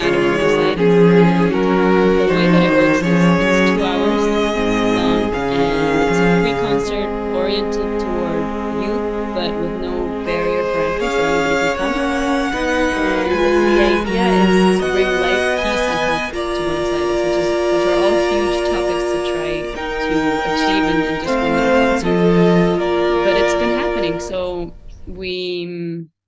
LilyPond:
<<
  \new Staff \with { instrumentName = "violin" } { \time 4/4 \tempo 4 = 79 cis''4 gis'4 ais'4 c''4 | cis''4 dis''2 f''4~ | f''4 dis''2.~ | dis''2~ dis''8 f''4 fis''8~ |
fis''4. gis''4 ais''4 fis''8~ | fis''8 gis''4 ais''2~ ais''8~ | ais''2 g''2 | f''4 dis''4 d''2 | }
  \new Staff \with { instrumentName = "violin" } { \time 4/4 f'8 fis'8 gis'4 fis'2 | gis'1~ | gis'1~ | gis'4. c''4 cis''4.~ |
cis''8 b'2 ais'4 dis''8~ | dis''4. d''2~ d''8~ | d''2 ais'2 | c''4 a'4 ais'2 | }
  \new Staff \with { instrumentName = "viola" } { \time 4/4 gis4 cis'2 dis'4 | cis'2 c'4 cis'4~ | cis'4 c'2.~ | c'4. gis'2 cis'8~ |
cis'8 dis'4 f'4 fis'4.~ | fis'8 b'4 f'2~ f'8~ | f'2 dis'2 | c'4 f'2. | }
  \new Staff \with { instrumentName = "cello" } { \time 4/4 cis8 dis8 f4 fis4 f8 dis8 | f8 fis8 gis4 gis,4 cis8 dis8 | f8 cis8 gis2.~ | gis2~ gis8 cis'4 ais8~ |
ais8 b8 ais8 gis4 fis4 b8~ | b4. ais2~ ais8~ | ais2 dis'2 | a4 f4 ais2 | }
>>